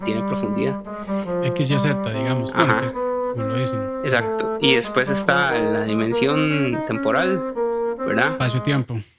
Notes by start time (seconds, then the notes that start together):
0.00 G3
0.84 G#3
1.06 G3
1.24 F3
1.69 G3
2.11 C3
2.53 C4
2.93 B3
3.36 C4
4.17 A3
4.60 A#3
4.82 G#3
5.05 G3
5.25 F3
5.47 D#3
5.86 G#3
6.10 A#3
6.27 C4
6.48 C#4
6.71 D#4
6.91 C#4
7.12 C4
7.54 A#3
7.97 C4
8.39 G#3